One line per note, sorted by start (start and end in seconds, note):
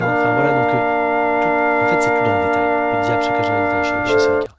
0.00 4.06 A#3
0.00 4.46 D4
0.00 4.06 A#4
0.00 4.46 F5
4.06 4.46 A3
4.06 4.46 C5